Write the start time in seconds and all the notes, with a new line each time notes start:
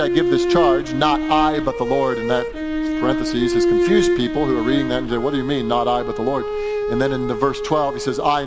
0.00 F4
0.83 D#4
1.69 A#4
2.53 D#4
3.38 F4
4.21 D#4
5.09 G#4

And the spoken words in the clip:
I give this charge, not I, but the Lord. And that parentheses has confused people who are reading that and say, What do you mean, not I, but the Lord? And then in the verse 12, he says, I,